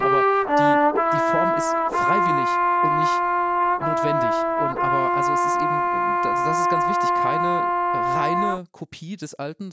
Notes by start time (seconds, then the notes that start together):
0.00 G4
0.46 D4
0.96 E4
1.92 F4
3.80 E4
4.76 F4